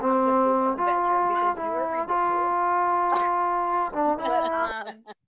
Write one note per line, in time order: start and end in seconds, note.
0.00 0.77 C4
0.77 1.56 F4
1.56 2.08 E4
2.08 3.92 F4
3.92 4.17 D4
4.17 4.70 E4